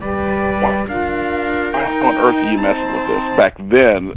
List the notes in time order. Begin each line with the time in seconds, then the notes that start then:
0.00 G3 G4 B4 D5
0.87 D4 F4 A#4 F5
1.72 D#4 G5
2.55 C4 C5 A5